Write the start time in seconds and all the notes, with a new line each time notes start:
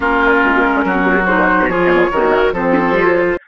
0.00 A#3 C#4 F4 A#4
0.43 G#3
0.83 F#3 F#4
1.26 D#4 C5
1.67 F3 F4 G#4 C#5
2.11 D#3 F#4 A#4
2.52 F3 C4 A4 C5
2.98 F4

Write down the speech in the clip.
خط دفاعش اینطوریه که باید اعتماد به نفس بگیره